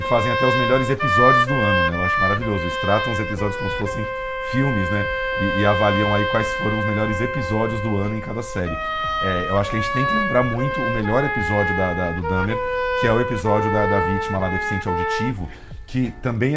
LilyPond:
\new Staff \with { instrumentName = "oboe" } { \time 4/4 \tempo 4 = 125 c''2 d''4 c''4 | d''4 c''2 b'4 | c''1~ | c''1~ |
c''2 dis''2 | cis''2 c''4 gis'4~ | gis'4. ais'8 b'2 | a'2 gis'4 a'4 | }